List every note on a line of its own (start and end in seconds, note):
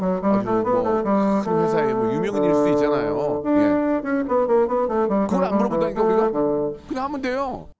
0.00 0.21 F#3
0.21 0.42 G3
0.45 0.63 A3
0.63 0.82 B3
0.82 1.03 A3
1.03 1.44 G3
1.44 2.26 A3
2.31 3.42 D3
3.42 4.02 D4
4.02 4.23 C#4
4.28 4.47 B3
4.47 4.67 A#3
4.67 4.88 B3
4.88 5.08 A3
5.08 5.29 G3
5.30 5.49 F#3
5.49 5.69 G3
5.69 5.89 E3
5.94 6.31 A3
6.31 6.73 D3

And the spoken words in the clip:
아주 뭐 큰 회사의 뭐 유명인일 수도 있잖아요. 예. 그걸 안 물어본다니까 우리가 그냥 하면 돼요.